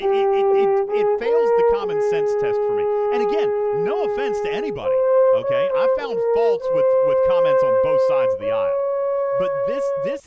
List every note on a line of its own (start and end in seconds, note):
0.00 0.88 G4
0.88 1.18 G#4
1.21 1.80 A#4
1.80 4.80 G#4
4.82 5.41 C5
5.41 5.70 C#5
5.70 6.00 C5
6.00 6.60 A#4
6.60 8.40 C5
8.40 10.20 C#5